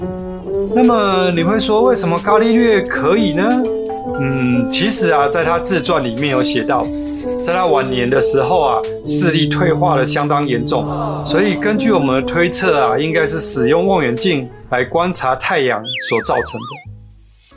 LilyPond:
\new Staff \with { instrumentName = "tuba" } { \time 4/4 \tempo 4 = 133 fis4 g8 a8 b8 g8 c'4 | g4 a4 b8 c'8 d'4 | a4 b4 c'4 a4 | b4 cis'4 d'2 |
b4 g4 a2 | d1~ | d4 d'4 c'4 b4 | a4 gis4 a2 | }